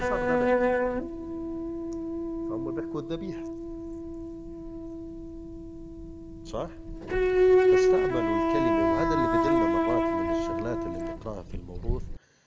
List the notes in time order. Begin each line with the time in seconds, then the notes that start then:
0.00 B3
0.99 E4
7.10 F#4
8.10 E4